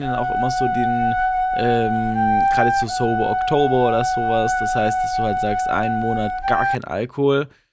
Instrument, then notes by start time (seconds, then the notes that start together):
flute
0.00 F#5
2.14 G5
2.87 F#5
6.42 G5